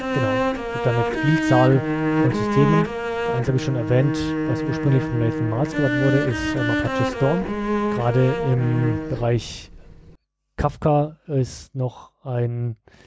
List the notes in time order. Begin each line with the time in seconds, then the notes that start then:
0.00 C4
0.55 A#3
1.14 D#4
1.73 D#3
2.32 G#3
2.85 A#3
3.45 D#3
5.72 D4
6.30 D#4
6.57 D4
6.85 C4
7.12 A#3
7.47 G#3
8.01 A#3
8.57 D#3